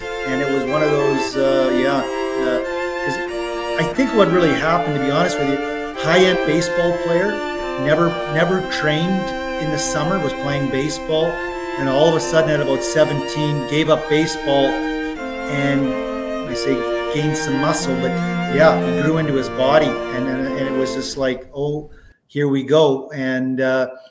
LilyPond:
<<
  \new Staff \with { instrumentName = "violin" } { \time 4/4 \tempo 4 = 91 f''4 g''8 a''8 ais''2 | a''4 ais''4 a''8 g''8 f''4~ | f''4 g''4 a''2 | g''1~ |
g''4 a''2 ais''4~ | ais''4 g''2 f''4 | dis''4 d''4 g''4 f''4~ | f''8 dis''8 d''2 c''4 | }
  \new Staff \with { instrumentName = "violin" } { \time 4/4 c''2 d''4 c''4~ | c''4 d''4 e''4 d''4~ | d''4 c''2 d''4~ | d''4 c''2.~ |
c''2 d''2~ | d''4 ais'2 c''4~ | c''4 ais'2. | a'4 f'2. | }
  \new Staff \with { instrumentName = "viola" } { \time 4/4 a'4 g'4 f'4 g'4 | f'2 e'4 a'4~ | a'4 g'4 f'2~ | f'4 e'2.~ |
e'4 f'2.~ | f'4 dis'2 c'4~ | c'4 f'4 dis'8 d'8 c'8 ais8 | c'4 ais2 c'4 | }
  \new Staff \with { instrumentName = "cello" } { \time 4/4 f'4 e'4 d'4 e'4 | f'4 ais4 cis'4 d'4~ | d'4 e'4 f'8 e'8 d'8 c'8 | ais4 c'2.~ |
c'4 f'8 e'8 d'8 c'8 ais4~ | ais4 dis'2 a4~ | a4 ais4 dis4 f4~ | f4 ais,4 ais4 a4 | }
>>